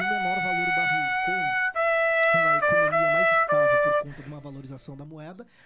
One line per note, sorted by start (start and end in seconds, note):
0.00 1.73 F#5
1.74 2.60 E5
2.60 2.89 D5
2.91 3.48 E5
3.48 4.06 D5